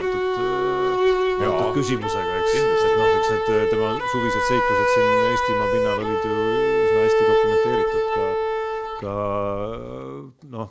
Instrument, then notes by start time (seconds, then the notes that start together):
violin
0.00 F#4
2.01 A4
4.00 B4
6.01 A4